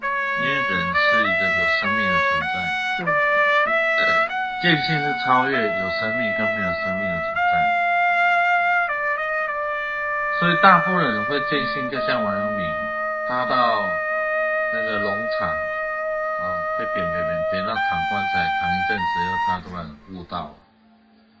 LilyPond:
\new Staff \with { instrumentName = "trumpet" } { \time 4/4 \tempo 4 = 98 cis''4. d''8 e''4 cis''4 | fis''4 d''4 e''4 fis''4~ | fis''4 e''2. | f''2~ f''8 d''8 dis''8 d''8~ |
d''2.~ d''8 dis''8~ | dis''1~ | dis''1~ | dis''4 g''2 ais''4 | }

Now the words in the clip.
因为人是一个有生命的存在。对。见性是超越有生命跟没有生命的存在。所以大部分人会见性，就像王阳明，他到那个龙场，哦，被贬贬贬贬到躺棺材，躺一阵子以后，他突然悟到了。